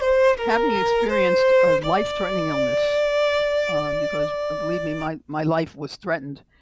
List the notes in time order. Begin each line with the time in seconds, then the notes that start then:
0.00 C5
0.37 A#4
1.09 C5
1.82 D5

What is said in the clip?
Having experienced a life threatening illness, uh, because believe me, my, my life was threatened